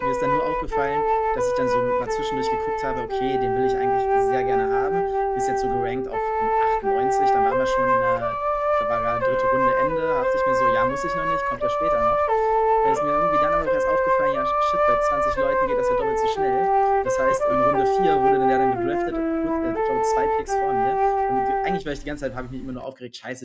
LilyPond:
\new Staff \with { instrumentName = "flute" } { \time 4/4 \tempo 4 = 88 b'4 a'4 b'4 a'4~ | a'8 g'2.~ g'8~ | g'4 a'4 g'4 c''4 | d''4. c''4 b'8 c''4 |
cis''4 d''4 a'4 d''4 | c''4 d''4. c''8 b'8 a'8 | g'4 c''8 d''8 g'4. f'8 | e'4 a'4 g'2 | }